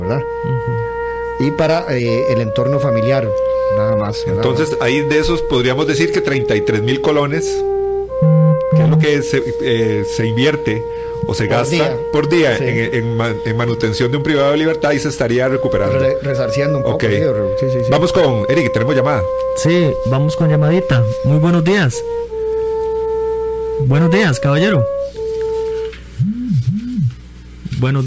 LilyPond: \new Staff \with { instrumentName = "horn" } { \time 4/4 \tempo 4 = 74 ais'2~ ais'8 c''8 cis''4 | c''4 ais'2 gis'4~ | gis'4 g'4 c''4 ais'4~ | ais'1~ |
ais'2. c''4 | cis''4 c''2.~ | c''2. ais'8 a'8~ | a'4. b'8 cis''4 a'4 | }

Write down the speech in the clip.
¿verdad? Y para eh, el entorno familiar, nada más. Entonces, ahí de esos podríamos decir que 33 mil colones, que es lo que se, eh, se invierte o se gasta por día en, en, manutención de un privado de libertad y se estaría recuperando. resarciendo un poco. vamos con Eric, tenemos llamada. Sí, vamos con llamadita. Muy buenos días. Buenos días, caballero. Buenos